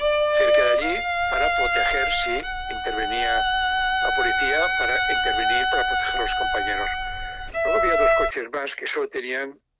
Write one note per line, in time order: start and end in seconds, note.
0.00 0.81 D5
0.81 2.42 F5
2.42 7.49 F#5
7.53 8.31 E5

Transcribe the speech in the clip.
cerca de allí para proteger si intervenía la policía, para intervenir, para proteger a los compañeros. Luego había dos coches más que solo tenían